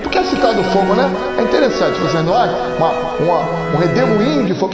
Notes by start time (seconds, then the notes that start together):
0.00 A#3 C#4 F#4 F#5
0.56 F#3 F#4 A#4
1.13 B3 B4 D#5
1.68 A#3 C#5 E5
2.26 B3 B4 D#5
2.94 G#4
3.10 A4
3.39 E3 G#4 E5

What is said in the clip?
Porque é citado fogo, né? É interessante, vocês não acham? Uma, uma, um redemoinho de fogo.